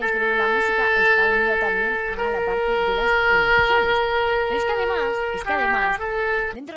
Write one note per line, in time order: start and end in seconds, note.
0.00 2.17 A4
2.17 5.44 A#4
5.44 5.99 G4
5.99 6.53 A4